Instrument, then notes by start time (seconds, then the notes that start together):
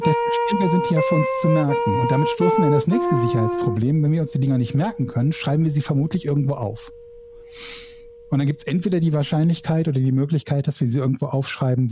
saxophone
0.01 A#4
0.94 C5
1.67 A#4
2.36 A4
2.86 F4
3.77 A#4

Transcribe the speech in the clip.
desto schwieriger sind die ja für uns zu merken. Und damit stoßen wir in das nächste Sicherheitsproblem. Wenn wir uns die Dinger nicht merken können, schreiben wir sie vermutlich irgendwo auf. Und dann gibt es entweder die Wahrscheinlichkeit oder die Möglichkeit, dass wir sie irgendwo aufschreiben,